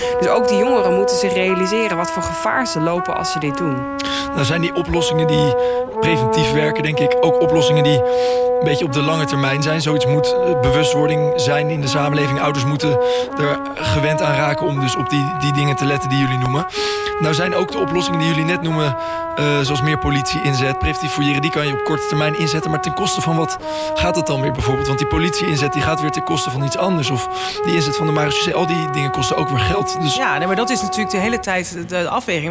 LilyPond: \new Staff \with { instrumentName = "trombone" } { \time 4/4 \tempo 4 = 61 b4. e'4. fis'8 cis'8~ | cis'4 b4 a4 b4~ | b4 cis'4 b2 | cis'4 b8 cis'8 dis'4 fis'4~ |
fis'4 gis'4 cis'4 e'4 | fis'2 gis'4 fis'4 | dis'4 gis'4 fis'4 e'8 fis'8 | gis'4 fis'2. | }